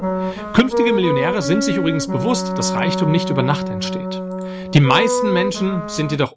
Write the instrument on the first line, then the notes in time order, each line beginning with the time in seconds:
bassoon
0.00 F#3
0.35 G#3
0.69 A#3
1.01 B3
1.39 C#4
2.07 F#3
4.82 B3
5.53 G#3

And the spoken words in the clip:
Künftige Millionäre sind sich übrigens bewusst, dass Reichtum nicht über Nacht entsteht. Die meisten Menschen sind jedoch